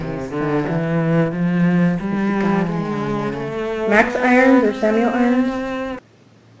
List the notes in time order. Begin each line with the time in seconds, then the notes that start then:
0.00 C3
0.31 D3
0.68 E3
1.32 F3
2.00 G3
2.66 G#3
3.33 A3
4.02 B3
4.65 C4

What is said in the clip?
he's the he's the guy on uh Max Irons or Samuel Irons?